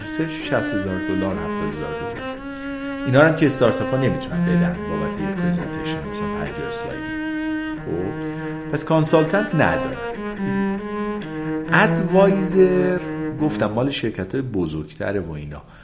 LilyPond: \new Staff \with { instrumentName = "cello" } { \time 4/4 \tempo 4 = 139 dis'4 d'4 dis'4 gis4 | ais4 c'8 cis'2~ cis'8 | c'2 f4 gis4 | g8 f8 dis4 gis4 ais4 |
dis'2 dis2~ | dis4 dis'8 d'8 c'4 ais8 gis8 | g4 gis4 dis4 e4 | f8 dis8 d4 dis4 gis,4 | }